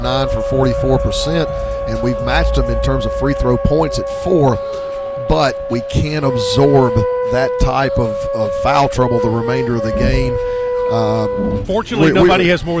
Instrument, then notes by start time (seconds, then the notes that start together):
horn
0.00 C#5
6.21 B4
7.79 C#5
8.96 B4
9.32 A#4
9.75 C#5
10.12 B4